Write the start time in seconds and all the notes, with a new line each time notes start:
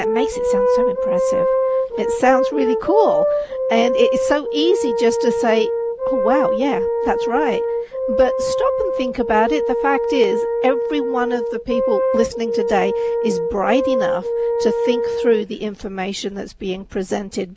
0.00 A4
0.32 B4
0.94 C5
1.90 A#4
2.20 C5
2.51 A4
2.84 D5
3.49 C5
4.42 A#4
5.97 C5
6.60 A#4
7.91 C5
9.17 A#4
11.67 C5
12.31 A#4
13.59 C5
14.21 A#4